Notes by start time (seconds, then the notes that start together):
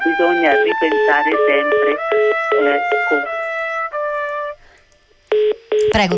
0.00 G5
0.67 A5
1.32 D5
1.97 E5
2.61 F5
3.25 E5
3.92 D5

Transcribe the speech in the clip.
Bisogna ripensare sempre eh, con... Prego,